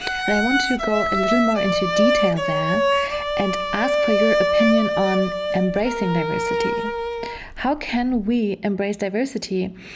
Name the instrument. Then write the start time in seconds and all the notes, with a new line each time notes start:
violin
0.00 F#5
0.79 E5
1.55 D5
2.37 C#5
3.09 D5
5.82 A#4